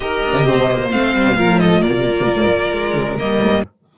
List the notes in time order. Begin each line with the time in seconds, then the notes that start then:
0.00 D#4 G4 A#4 D#5
0.24 D4
0.46 C4 C5
0.70 A#3
0.91 A3 C4 F5
1.14 G3
1.34 F3 F4 A#4
1.59 A4 D#5
1.80 A#3 A#4 D5
2.72 G#3
3.18 G3 A#3 D#5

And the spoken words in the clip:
de É do Iron, é do Iron, é do cantor. Ele é que escreve.